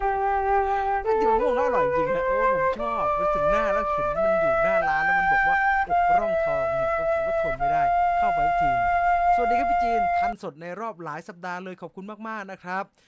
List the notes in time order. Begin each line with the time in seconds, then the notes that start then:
0.00 G4
1.04 A4
1.38 B4
2.05 C5
2.77 D5
4.15 E5
4.81 G5
5.88 F5
6.19 E5
7.59 F5